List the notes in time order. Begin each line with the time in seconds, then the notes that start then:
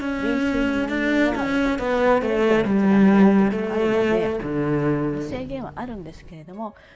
0.00 C#4
0.89 D4
1.35 C#4
1.78 B3
2.21 A3
2.64 G3
3.51 A3
4.42 D3